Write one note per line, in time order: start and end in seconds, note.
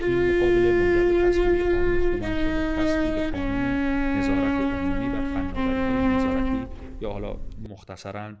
0.00 2.21 F4
2.21 3.32 D#4
3.32 5.54 C#4
5.54 6.65 C4